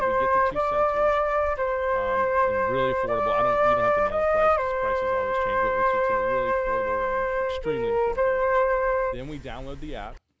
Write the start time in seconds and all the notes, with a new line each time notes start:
0.00 C5
0.54 D5
1.56 C5
3.07 D5
4.10 D#5
4.57 C5
7.64 A#4
8.16 C5